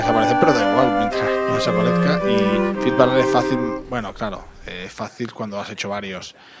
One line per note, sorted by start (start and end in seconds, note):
0.00 1.11 B3
0.00 1.09 D4
0.00 1.10 D5
0.00 0.55 G5
0.58 1.11 F5
1.09 1.64 C4
1.09 1.64 G4
1.09 2.19 C5
1.09 1.64 D#5
1.64 2.19 F3
1.64 2.19 G#4
1.64 2.74 D5
2.19 2.74 G3
2.19 2.47 G4
2.19 2.74 B4
2.47 2.73 F4
2.73 3.83 C3
2.73 3.82 D#4
2.73 3.83 G4
2.73 3.83 C5